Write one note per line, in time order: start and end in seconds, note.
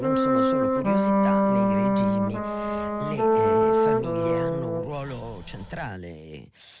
0.00 0.83 C4
0.83 2.31 G3
2.32 3.16 G#3
3.16 4.01 A3
4.02 4.86 E3